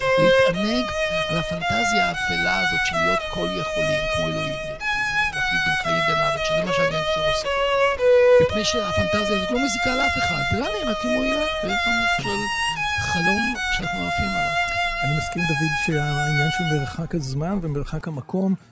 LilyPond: \new Staff \with { instrumentName = "violin" } { \time 4/4 \tempo 4 = 113 c''4 dis''2 f''4 | fis''4. e''8 dis''2~ | dis''4 gis''4 fis''4 e''4 | dis''8 cis''8 dis''4 cis''4 b'4 |
dis''2 f''2 | dis''2 f''4 ais''4 | gis''4. fis''8 f''2~ | f''4 gis''4 fis''2 | }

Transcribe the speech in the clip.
להתענג על הפנטזיה האפלה הזאת של להיות כל יכולים, כמו אלוהים. להחליט בין חיים ומוות, שזה מה שהגנגסטר עושה. מפני שהפנטזיה הזאת לא מזיקה לאף אחד, ולא נראה כמו הילה, של חלום שאנחנו עפים עליו. אני מסכים, דוד, שהעניין של מרחק הזמן ומרחק המקום,